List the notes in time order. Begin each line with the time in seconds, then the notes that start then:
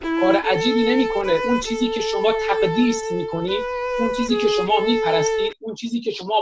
0.03 E4
0.43 A4
1.23 B4
1.65 A4
3.47 B4
4.29 G#4
4.69 A4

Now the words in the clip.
کار عجیبی نمی‌کنه. اون چیزی که شما تقدیس می‌کنید اون چیزی که شما میپرستید اون چیزی که شما